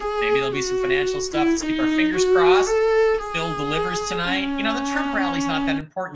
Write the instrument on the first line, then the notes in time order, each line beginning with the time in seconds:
viola
0.00 G#4
0.52 F#4
1.33 E4
1.62 D#4
2.13 F#4
2.66 A4
3.18 G#4
4.25 C#4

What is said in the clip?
Maybe there'll be some financial stuff. Let's keep our fingers crossed that Phil delivers tonight. You know, the Trump rally's not that important.